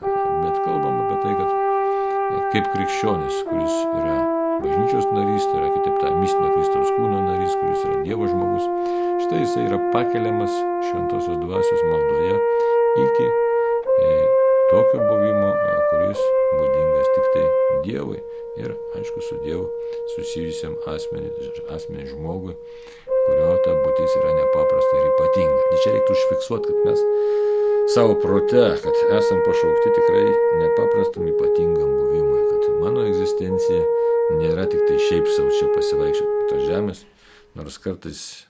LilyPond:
\new Staff \with { instrumentName = "horn" } { \time 4/4 \tempo 4 = 52 g'2. e'4 | g'2. f'4~ | f'2 ais'2 | c''4 d''4 c''4. ais'8~ |
ais'1 | c''2. gis'4~ | gis'4 ais'2 gis'4~ | gis'4 ais'4 gis'2 | }